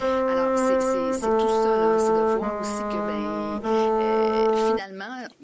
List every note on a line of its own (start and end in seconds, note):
0.00 1.19 C4
1.21 2.40 A3
2.40 3.60 G#3
3.62 4.79 A3